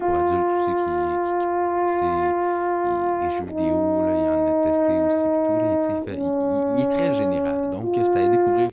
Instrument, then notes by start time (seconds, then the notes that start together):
horn
0.00 F4
3.47 D#4
6.09 C#4
7.82 F4